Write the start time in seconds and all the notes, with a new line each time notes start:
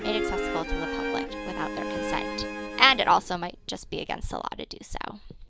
0.00 C#4 F4 G#4 F5
0.33 C4 D#4
0.62 A#3 C#4 A#4 G5
1.26 G#3 D#4 C5 G#5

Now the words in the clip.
made accessible to the public without their consent. And it also might just be against the law to do so.